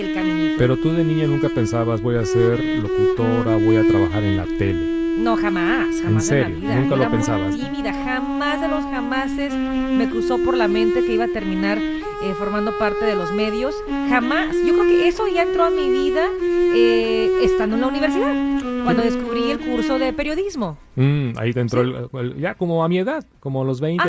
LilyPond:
\new Staff \with { instrumentName = "viola" } { \time 4/4 \tempo 4 = 95 dis'4 e'2~ e'8 fis'8 | dis'8 fis'8 b8 e'4 dis'8 e'4~ | e'2~ e'8 cis'8 d'4 | cis'2. c'4 |
f'2 dis'4 gis'4~ | gis'2 cis'8 dis'8 f'4 | fis'2 f'4 fis'4 | cis'4. b4 ais8 dis'4 | }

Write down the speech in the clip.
el caminito. Pero tú de niña nunca pensabas, voy a ser locutora, voy a trabajar en la tele. No, jamás, jamás ¿En la vida. ¿Nunca Yo lo era pensabas? muy tímida, jamás de los jamases me cruzó por la mente que iba a terminar eh, formando parte de los medios. Jamás. Yo creo que eso ya entró a mi vida eh, estando en la universidad, cuando descubrí el curso de periodismo. Mm, ahí te entró el- el- ya como a mi edad, como a los 20,